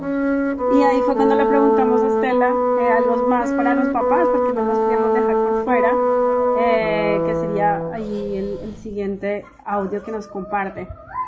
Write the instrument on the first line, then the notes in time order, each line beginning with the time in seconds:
bassoon
0.00 C#4
0.57 B3
1.13 A3
2.26 B3
3.38 C#4
3.97 B3
4.55 A3
5.65 B3
6.79 E3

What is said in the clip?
Y ahí fue cuando le preguntamos a Estela eh, algo más para los papás, porque no los queríamos dejar por fuera, eh, que sería ahí el, el siguiente audio que nos comparte.